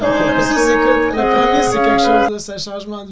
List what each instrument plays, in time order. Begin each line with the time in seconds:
0.00 bassoon G#3, clarinet D#4, oboe C5, flute G#5
0.54 bassoon A#3, oboe C#5
1.12 bassoon C4, clarinet G#4, oboe D#5, flute F#5
1.70 bassoon C#4, oboe C#5, flute F5
2.02 oboe B4